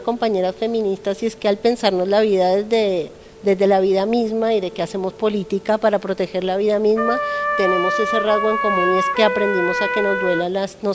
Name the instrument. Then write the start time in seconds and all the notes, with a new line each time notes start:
trumpet
0.00 A4
6.96 D5
8.27 C#5
9.14 B4